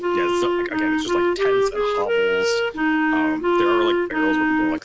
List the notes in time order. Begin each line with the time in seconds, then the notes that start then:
0.00 F4
0.69 D#4
1.06 F4
1.36 G4
1.72 G#4
2.05 A#4
2.74 D#4
3.40 F4
4.10 D#4